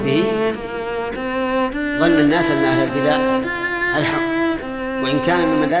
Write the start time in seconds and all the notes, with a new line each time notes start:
0.00 A3
0.54 A#3
1.15 C4
1.72 D4
2.29 E4
2.88 C4
3.43 F4
4.00 E4
4.60 C4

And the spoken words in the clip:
به ظن الناس أن أهل البدع الحق. وإن كان ممن لا